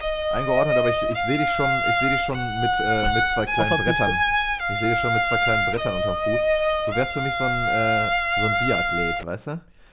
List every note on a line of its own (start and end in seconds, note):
0.00 1.14 D#5
1.14 2.30 F5
2.34 3.47 F#5
3.47 4.59 G#5
4.59 5.74 F5
5.77 6.91 D#5
6.91 9.22 F5